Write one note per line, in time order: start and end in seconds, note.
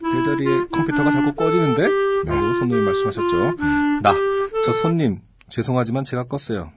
0.00 0.42 E4
0.42 0.65 F4
0.70 0.87 E4
0.87 1.32 D4
1.36 1.81 A4
1.81 2.26 G4
2.26 2.68 F4
2.68 3.13 G4
3.14 3.56 F4
3.56 4.01 D4
4.04 4.49 G4
4.50 4.94 A4